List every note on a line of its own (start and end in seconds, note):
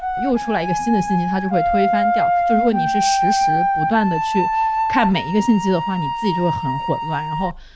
0.00 0.30 F#5
0.34 1.50 G#5
1.50 2.70 F5
2.71 3.91 G5
3.91 5.11 A5
5.13 7.51 A#5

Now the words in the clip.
又出来一个新的信息，它就会推翻掉。就如果你是实时不断的去看每一个信息的话，你自己就会很混乱。然后